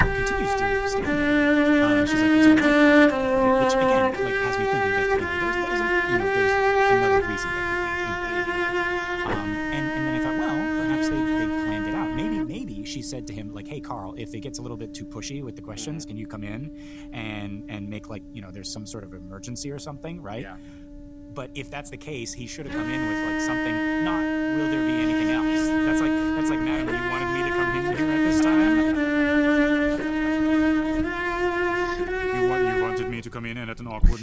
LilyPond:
\new Staff \with { instrumentName = "cello" } { \time 4/4 \tempo 4 = 58 g'4 d'4 dis'8 d'8 c'4 | g'4 f'4 g'4 f'4~ | f'4 dis'2. | d'1~ |
d'1~ | d'2 dis'2~ | dis'2 f'4 dis'4 | d'4 dis'4 f'4 fis'4 | }